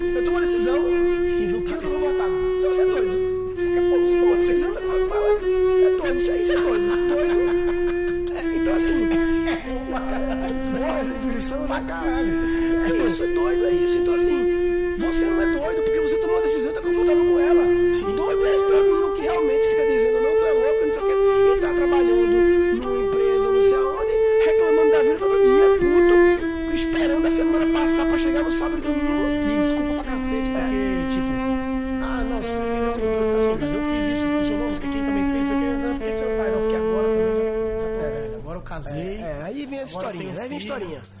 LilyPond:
\new Staff \with { instrumentName = "viola" } { \time 4/4 \tempo 4 = 50 f'4. fis'4. f'4 | fis'16 gis'16 fis'8 f'2 e'4 | c'2 e'4 f'4~ | f'8 e'8 a'4 f'4 g'4 |
a'4. g'8 f'4 g'4 | a'4 g'8 f'8 e'2 | d'4 c'2 ais8 a8 | d'4 cis'4 a2 | }